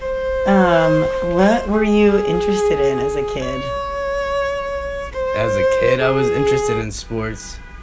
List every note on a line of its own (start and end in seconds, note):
0.00 1.70 C5
1.70 3.41 G#4
3.41 5.12 C#5
5.13 5.98 C5
5.98 6.84 G#4